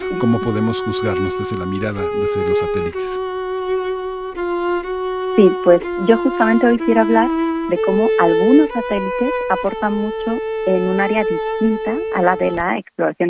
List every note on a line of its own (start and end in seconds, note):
0.00 1.91 F#4
1.96 2.93 G#4
2.93 4.35 F#4
4.35 4.83 F4
4.83 5.80 F#4
5.82 6.78 F4
6.78 7.74 E4
7.74 8.69 A4
8.69 9.66 B4
9.68 12.58 A4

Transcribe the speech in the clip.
cómo podemos juzgarnos desde la mirada, desde los satélites. Sí, pues yo justamente hoy quiero hablar de cómo algunos satélites aportan mucho en un área distinta a la de la exploración